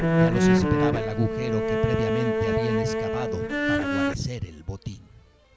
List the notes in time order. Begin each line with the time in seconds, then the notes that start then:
0.00 E3
0.32 F#3
0.61 D3
0.96 A3
3.50 D4
3.81 C#4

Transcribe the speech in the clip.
ya los esperaba el agujero que previamente habían excavado para guarecer el botín.